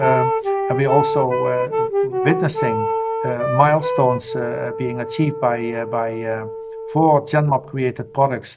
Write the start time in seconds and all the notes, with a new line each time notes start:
0.00 A4
0.41 G4
0.84 A4
1.27 B4
1.68 A4
1.89 G4
2.08 F#4
2.53 A4
3.36 D5
3.80 B4
4.21 A4